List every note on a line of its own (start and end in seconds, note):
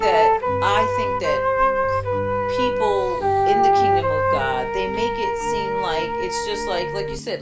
0.00 0.39 A4
0.41 1.21 B4
1.23 2.03 C5
2.03 3.20 B4
3.20 4.00 G4
4.02 4.38 C5
4.38 7.18 A#4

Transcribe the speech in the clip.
that I think that people in the kingdom of God, they make it seem like it's just like like you said,